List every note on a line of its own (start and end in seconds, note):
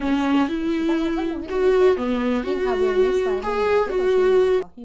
0.00 0.48 C#4
0.48 1.46 E4
1.49 1.96 F#4
1.96 2.43 B3
2.43 3.41 F#4
3.43 3.89 G#4
3.89 4.62 F#4